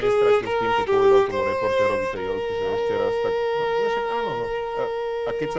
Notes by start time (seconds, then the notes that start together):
0.00 G#4
0.45 A#4
0.86 G4
1.31 C5
2.15 A#4